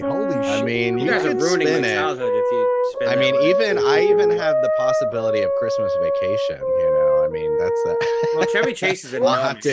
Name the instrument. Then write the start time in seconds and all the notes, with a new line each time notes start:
horn
0.00 C#4
0.73 F#4
2.20 B4
2.94 C#5
3.66 G#4
4.38 D#5
5.12 C#5
6.59 C5
7.30 A#4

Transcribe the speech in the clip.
Holy shit! I mean, you you guys are could ruining my spin it. childhood if you spin. I mean, even into a I creeper even movie. have the possibility of Christmas Vacation. You know, I mean, that's that. Well, Chevy Chase is an I'll have to.